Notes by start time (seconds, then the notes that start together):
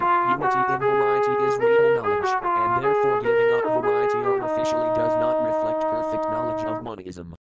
0.00 F4
0.41 F#4
0.80 G#4
1.60 A#4
2.03 G#4
2.22 F#4
2.43 F4
2.82 G#4
3.24 A#4
3.64 D#4
3.83 G#4
4.22 G4
4.41 D#4